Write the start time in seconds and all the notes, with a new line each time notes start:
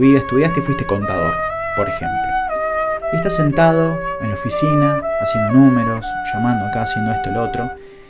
0.00 C#5
1.00 D#5
1.49 E5
2.00 F#5
2.49 D#5
3.01 E5
3.23 D#5
3.51 C#5
4.50 D5
5.01 E5
5.48 C#5
6.00 F#5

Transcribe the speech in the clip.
vida, estudiaste y fuiste contador, por ejemplo. Y estás sentado en la oficina, haciendo números, llamando acá, haciendo esto, el otro,